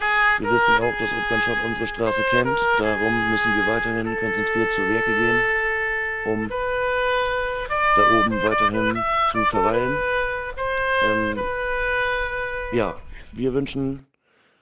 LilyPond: \new Staff \with { instrumentName = "oboe" } { \time 4/4 \tempo 4 = 148 gis'4 ais'4 gis'2~ | gis'4 c''4 ais'4 gis'4~ | gis'2 a'2~ | a'1 |
b'2. d''4~ | d''8 c''8 d''8 b'8 e''4 d''8 a'8 | b'2 c''2 | b'1 | }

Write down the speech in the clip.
Wir wissen auch, dass Obgan Schott unsere Straße kennt. Darum müssen wir weiterhin konzentriert zu Werke gehen, um da oben weiterhin zu verweilen. Ähm, ja, wir wünschen